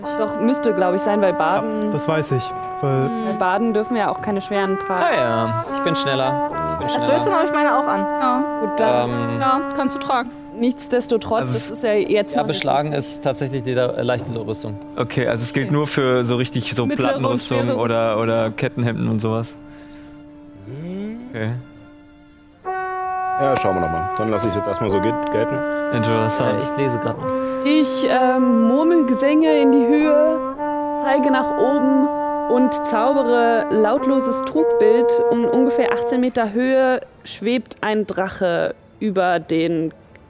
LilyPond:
\new Staff \with { instrumentName = "trombone" } { \time 4/4 \tempo 4 = 53 d'2 fis'2 | g'8 e'8 cis'8 d'16 e'16 d'2 | cis'4 d'2.~ | d'1~ |
d'1 | fis'4. e'8 d'2 | c'2 ais8 c'8 d'4~ | d'2 c'8 ais4. | }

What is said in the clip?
doch müsste, glaube ich, sein, weil Baden, Das weiß ich. Weil weil Baden dürfen ja auch keine schweren tragen. Ah ja. Ich bin schneller. Ich bin das so schneller. ist, dann habe ich meine auch an. Ja, Gut, dann Ähm, ja, kannst du tragen. nichtsdestotrotz, Also es- das ist ja jetzt ja, beschlagen ist tatsächlich äh, leichte Rüstung. Okay, also es gilt nur für so richtig so Mittlere Plattenrüstung oder, oder Kettenhemden und sowas. Okay. Ja, schauen wir nochmal. Dann lasse ich es jetzt erstmal so gel- gelten. Interessant. Äh, ich lese gerade noch. Ich ähm, murmel Gesänge in die Höhe, zeige nach oben und zaubere lautloses Trugbild. Und ungefähr 18 Meter Höhe schwebt ein Drache über den